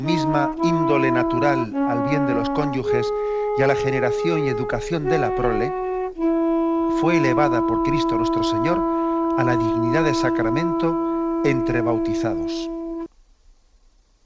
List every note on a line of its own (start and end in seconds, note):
0.00 0.54 D#4
0.54 1.65 E4
1.68 2.78 C#4
2.78 4.98 G#4
4.98 6.10 F#4
6.12 13.06 E4